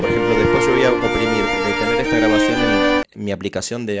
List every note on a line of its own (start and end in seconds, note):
0.00 1.51 A#2
0.00 2.02 D4
0.00 1.03 F4
0.00 1.01 A#4
1.01 2.28 A#4
1.01 2.01 F5
1.55 2.04 A#3
2.04 2.53 D#4
2.04 3.03 G5
2.28 2.53 C5
2.53 3.03 B3
2.53 3.03 D4
2.53 3.03 D5